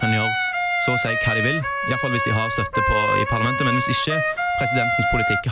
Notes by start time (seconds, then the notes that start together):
0.00 F#5
0.53 F5
1.07 D#5
1.62 C#5
2.73 C5
3.25 C#5
4.09 D#5
4.36 F5